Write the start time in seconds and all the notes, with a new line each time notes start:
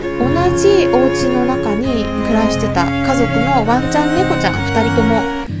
0.00 C#3 F4 G#4 C#5
1.84 G#3 C4 D#5
2.73 C#4 F5
3.64 C4 D#4 F#5
4.55 A#3 C#4 A#4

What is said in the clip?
同じお家の中に暮らしてた家族のワンちゃん猫ちゃん2人とも